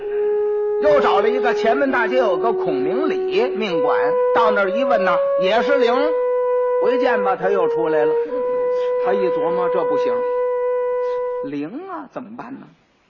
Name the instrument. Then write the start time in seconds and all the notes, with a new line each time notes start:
horn
0.00 G#4
1.86 F#4
3.68 B4
4.62 C#5
5.53 B4
7.40 A#4
8.28 B4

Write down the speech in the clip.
又找了一个前门大街有个孔明礼命馆，到那儿一问呢，也是灵，回见吧，他又出来了。他一琢磨，这不行，灵啊，怎么办呢？